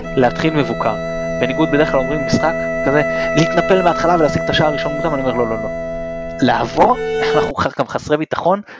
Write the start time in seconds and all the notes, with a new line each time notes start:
0.00 E3 B3 G#4 E5
6.91 A4 F#5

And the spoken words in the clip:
להתחיל מבוקר. בניגוד בדרך כלל אומרים משחק כזה להתנפל מההתחלה ולהשיג את השער הראשון מוקדם אני אומר לא לא לא לעבור, אנחנו גם חסרי ביטחון,